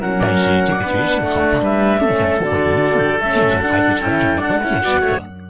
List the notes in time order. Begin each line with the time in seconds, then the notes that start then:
0.00 F#3 C#4 A#4 F#5
0.81 B3 D4 B4
1.21 A3 F#4
1.61 G3 B4 E5
2.00 A3 C#4 A4
2.40 D3 F#4 D5
3.19 A3 C#4 E5
3.61 D4 F#5
4.00 C#4 E4 G5
4.37 D4 F#5
4.61 C#4 E4
4.81 B3 F#4 D5
5.00 A3 C#5